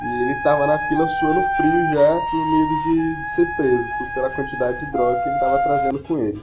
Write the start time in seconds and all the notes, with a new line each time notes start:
0.00 G#5
0.96 G5
1.95 A#5
2.96 G#5
4.93 F5